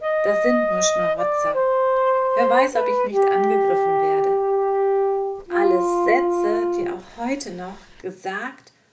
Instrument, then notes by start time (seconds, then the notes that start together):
saxophone
0.00 D#5
1.16 D5
1.53 C5
2.72 B4
3.09 G4
5.46 F4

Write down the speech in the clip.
Das sind nur Schmarotzer. Wer weiß, ob ich nicht angegriffen werde. Alles Sätze, die auch heute noch gesagt